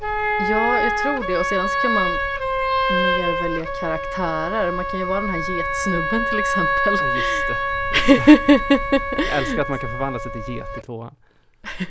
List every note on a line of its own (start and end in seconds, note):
0.00 1.20 G#4
1.20 2.39 C#5
2.39 3.59 C5
3.64 10.82 C#5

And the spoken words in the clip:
ja jag tror det. Och sedan så kan man mer välja karaktärer. Man kan ju vara den här getsnubben till exempel. Ja just det. Jag älskar att man kan förvandla sig till get i tvåan.